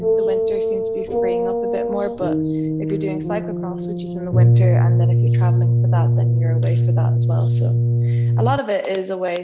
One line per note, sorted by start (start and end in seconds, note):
0.00 1.07 A3
1.11 2.18 A#3
2.21 3.23 D#3
3.23 4.31 F3
4.31 8.58 A#2